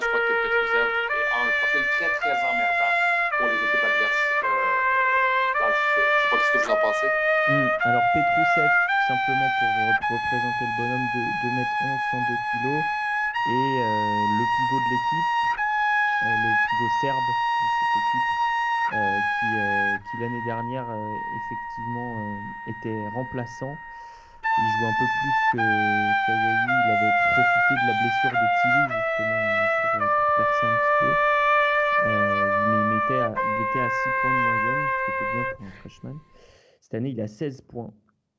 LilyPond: \new Staff \with { instrumentName = "trumpet" } { \time 4/4 \tempo 4 = 54 ais'4 d''4 f''4 d''4 | c''4 d''4 dis''4 f''4 | g''4 gis''2. | ais''2 gis''4 ais''4~ |
ais''4 gis''4 ais''2~ | ais''2 a''4 g''4 | f''4 g''8 f''8 e''4 d''4~ | d''2 c''2 | }